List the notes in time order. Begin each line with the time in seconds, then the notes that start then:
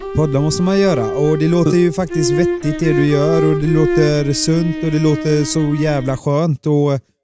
0.00 G4
2.09 F4
2.62 D#4
2.82 F4
3.09 G4
3.65 F4
4.12 D#4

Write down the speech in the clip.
Poddar måste man göra och det låter ju faktiskt vettigt det du gör och det låter sunt och det låter så jävla skönt och